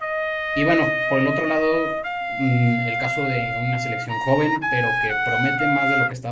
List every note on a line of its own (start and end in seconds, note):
0.00 2.03 D#5
2.03 4.07 F5
4.08 4.59 A#5
4.61 5.09 G#5
5.09 5.59 F#5
5.59 6.09 F5